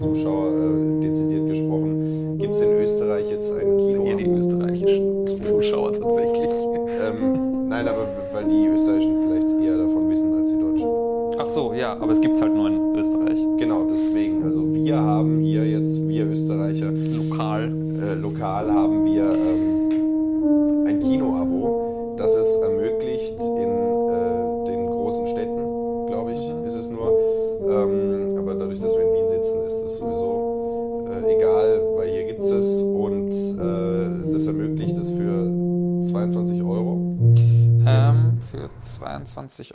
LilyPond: \new Staff \with { instrumentName = "tuba" } { \time 4/4 \tempo 4 = 50 dis2 gis4 g8 f8 | g8 gis8 ais4 c'8 cis'8 dis'4~ | dis'4 ais4 dis'2 | dis2.~ dis8 dis'8~ |
dis'4 d'8 c'8 ais8 a4 ais8~ | ais2~ ais8 a8 g4 | a4 ais4 a4 g4 | f8 dis8 f2 ais,4 | }